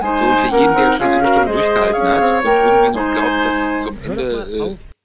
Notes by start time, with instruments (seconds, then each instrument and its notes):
0.00 bassoon G#3, clarinet D#4, oboe C5, flute G#5
0.48 bassoon A#3, clarinet C#4, oboe A#4, flute F#5
0.73 bassoon C4, clarinet D#4
0.98 bassoon C#4, clarinet F4, oboe G#4, flute F5
1.21 clarinet F#4, oboe A#4
1.45 bassoon G#3, clarinet G#4, oboe C5, flute D#5
1.92 bassoon C#4, oboe C#5, flute F5
2.19 bassoon C4
2.41 bassoon A#3, clarinet A#4, flute G5
2.93 bassoon G#3, clarinet D#4, oboe C5, flute G#5